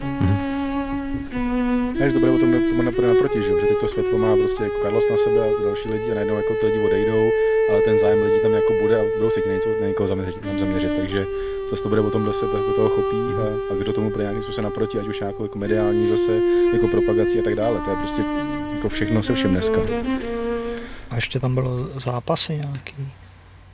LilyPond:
\new Staff \with { instrumentName = "viola" } { \time 4/4 \tempo 4 = 92 cis'2 b4 e'4~ | e'8 fis'8 gis'4 fis'4 gis'4~ | gis'4 a'2.~ | a'1 |
d'4 g'2.~ | g'1 | f'2. d'4~ | d'4 dis'8 c'8 a8 ais16 c'16 ais4 | }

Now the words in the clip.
Mm-hmm. Ne, že to bude o tom, tomu nepůjde naproti, že? protože teď to světlo má prostě jako Carlos na sebe a další lidi a najednou jako ty lidi odejdou, ale ten zájem lidí tam jako bude a budou se ti něco, na někoho zaměřit, zaměřit, takže zase to bude o tom, kdo se jako toho chopí mm-hmm. a, a, kdo tomu bude nějakým způsobem naproti, ať už nějakou jako mediální zase, jako propagací a tak dále. To je prostě jako všechno se všem dneska. A ještě tam bylo zápasy nějaký.